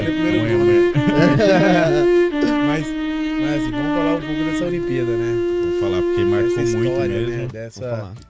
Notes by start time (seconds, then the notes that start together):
0.00 D#4
0.46 F4
0.94 D4
1.37 D#4
1.86 F4
2.31 D4
2.80 D#4
3.72 D4
4.21 D#4
4.65 F4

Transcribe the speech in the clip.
Amanhã, nome. amanhã. Mas, mas assim, vamos falar um pouco dessa Olimpíada, né? Vamos falar, porque marcou Dessa muito história, mesmo. Né? Dessa, falar.